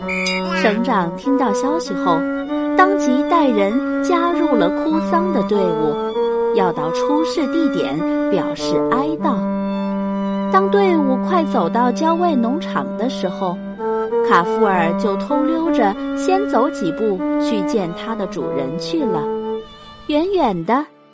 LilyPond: \new Staff \with { instrumentName = "bassoon" } { \time 4/4 \tempo 4 = 98 fis2 b4 cis'4 | d'2 cis'4 d'4 | g4 a4 ais4 b4 | cis'4 d'4 d4 g4~ |
g1~ | g2~ g8 a8 ais8 a8 | g4 c'8 d'8 cis'2 | d'4 gis4 e4 a4 | }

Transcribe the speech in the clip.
省长听到消息后。当即带人加入了哭丧的队伍，要到出事地点表示哀悼。当队伍快走到郊外农场的时候，卡夫尔就偷溜着先走几步去见他的主人去了。远远的，